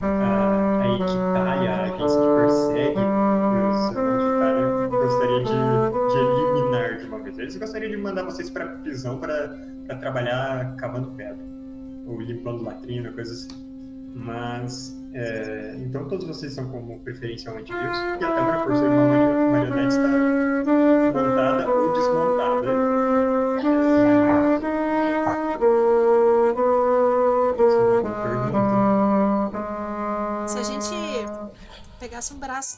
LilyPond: \new Staff \with { instrumentName = "bassoon" } { \time 4/4 \tempo 4 = 61 g4 fis4 d4 g4 | c'4 b8 a8 b4 c'4~ | c'1~ | c'1~ |
c'2 f'8 e'8 d'4 | cis'4 d'8 c'8 b4 c'4 | d'4 dis'4 ais4 b4 | ais8 gis8 g4 gis2 | }